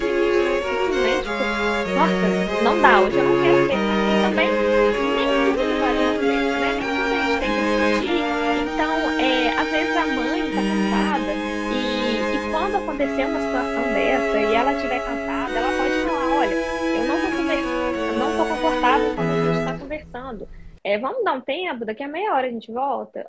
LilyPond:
<<
  \new Staff \with { instrumentName = "violin" } { \time 4/4 \tempo 4 = 97 cis''4. fis''8 f''4 dis''4~ | dis''4 cis''4 dis''4 c''4 | cis''4 dis''4 f''4 g''4 | gis''4 f''4 g''2~ |
g''4 ais''4 gis''2~ | gis''4 e''2.~ | e''4 fis''4 gis''2~ | gis''4 fis''2 e''4 | }
  \new Staff \with { instrumentName = "violin" } { \time 4/4 gis'4 ais'8 c''8 cis''2 | c''4 gis'4 ais'4 gis'4~ | gis'8 g'8 gis'2 ais'4 | c''4 ais'2.~ |
ais'2 c''2~ | c''4 gis'2.~ | gis'4 b'2. | cis''2 b'8 a'8 gis'4 | }
  \new Staff \with { instrumentName = "viola" } { \time 4/4 f'4 fis'4 gis'4 ais'4 | gis'8 fis'8 f'4 dis'2 | cis'4 dis'4 cis'2 | dis'4 d'4 dis'2~ |
dis'1~ | dis'4 cis'2.~ | cis'4 fis'4 e'2~ | e'2 dis'4 b4 | }
  \new Staff \with { instrumentName = "cello" } { \time 4/4 cis'8 c'8 ais4 gis4 fis4 | gis4 cis4 g4 gis4 | ais4 c'4 cis'4 ais4 | gis4 ais4 dis'2~ |
dis'4 g4 gis2~ | gis4 cis'2.~ | cis'4 dis'4 e'4. dis'8 | cis'8 b8 a4 b4 e4 | }
>>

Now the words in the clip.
dia que a gente está simplesmente, tipo, nossa, não dá, hoje eu não quero conversar. E também nem tudo vale uma conversa, né? Nem tudo a gente tem que discutir. Então, é, às vezes a mãe está cansada e, e quando acontecer uma situação dessa e ela estiver cansada, ela pode falar, olha, eu não estou conversando não tô confortável em como a gente está conversando. É, vamos dar um tempo, daqui a meia hora a gente volta.